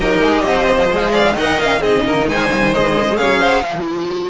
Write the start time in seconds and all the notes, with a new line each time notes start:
0.00 D#4 G4 A#4 D#5
0.43 C4 C5
0.91 G#3 G#4
1.11 D5 F5
1.36 D#4 A#4 D#5 F#5
1.60 C#4 F5
1.80 C4 D#4 G#4 D#5
2.04 A#3 A#4
2.27 G#3 C5 G#5
2.52 G3
2.74 G#3 G#4 D#5
3.17 C#4 C#5 F5
3.39 C5